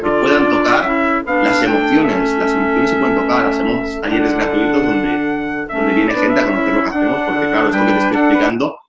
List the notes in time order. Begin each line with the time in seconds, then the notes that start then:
0.00 D3 F4 A4 D5
0.41 D4
0.80 C#4 E4 E5
1.25 B3 D4 F5
1.62 A3 G5
2.03 C#4 E5
4.04 D3 D4 F#5
5.68 A3 C#4 E5
6.08 B3 D4 D5
6.29 E5
6.48 C#4 E4
6.91 D4 F#5
7.32 D3
7.71 G3 B4 G5
8.13 D4 A4 F#5
8.33 B4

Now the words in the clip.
que puedan tocar las emociones. Las emociones se pueden tocar. Hacemos talleres gratuitos donde, donde viene gente a conocer lo que hacemos, porque claro, esto que te estoy explicando,